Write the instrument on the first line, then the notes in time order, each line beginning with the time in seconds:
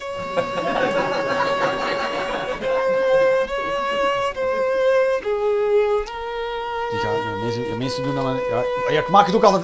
violin
0.00 C#5
2.61 C5
3.47 C#5
4.34 C5
5.23 G#4
6.06 A#4
7.82 B4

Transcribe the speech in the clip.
ja. Die gaan, ja, mensen, ja, mensen doen dan... Ja, ja, ik maak het ook altijd